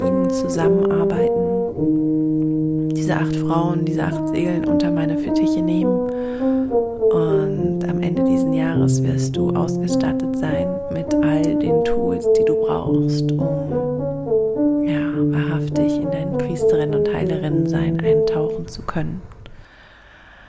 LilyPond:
\new Staff \with { instrumentName = "tuba" } { \time 4/4 \tempo 4 = 103 c'4 g4 ais4 dis4~ | dis2. dis'4 | d'4 dis'4 b4 c'8 ais8 | a8 g8 f4 c'4 c4 |
f4 c'4 cis'4 d'4 | ais4 a4 d4 cis'8 b8 | cis'8 a8 d'4 d4 d'8 cis'8 | b8 a8 gis8 fis8 e4 a4 | }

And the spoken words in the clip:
ihnen zusammenarbeiten, diese acht Frauen, diese acht Seelen unter meine Fittiche nehmen. Und am Ende dieses Jahres wirst du ausgestattet sein mit all den Tools, die du brauchst, um ja, wahrhaftig in dein Priesterin- und Heilerinnen-Sein eintauchen zu können.